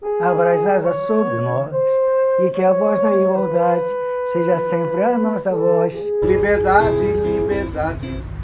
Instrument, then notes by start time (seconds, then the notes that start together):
horn
0.02 G#4
0.83 C#5
1.71 C5
2.53 C#5
3.35 B4
5.49 A4
5.93 G#4